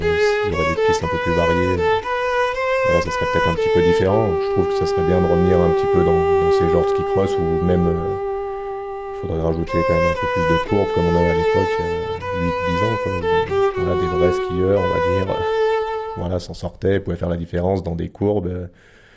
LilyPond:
\new Staff \with { instrumentName = "violin" } { \time 4/4 \tempo 4 = 118 gis'4 cis''8 a'8 b'4. a'8 | b'4 c''4 b'4 a'4 | g'1~ | g'1~ |
g'2. c''4 | b'4 a'2. | b'2 a'8 g'8 fis'4~ | fis'4 b'4 a'2 | }